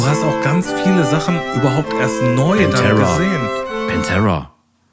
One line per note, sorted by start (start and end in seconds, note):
0.00 0.63 A3
0.00 0.61 E4
0.00 0.64 A4
0.00 0.61 C5
0.61 1.25 B3
0.61 1.22 D4
0.61 1.83 G4
0.61 1.25 D5
1.24 1.53 C4
1.24 1.82 C4
1.24 1.84 E5
1.53 1.84 D4
1.82 2.43 A3
1.82 2.44 E4
1.82 2.13 A4
1.82 2.44 C5
2.20 2.75 C5
2.44 3.07 G3
2.44 3.65 G4
2.44 3.03 D5
2.75 3.02 B4
3.02 4.23 C5
3.02 3.64 E5
3.08 3.68 C4
3.66 4.26 A3
3.66 4.26 A4
3.66 4.26 F#5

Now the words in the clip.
du hast auch ganz viele Sachen überhaupt erst neu dann Pantera. gesehen. Pantera.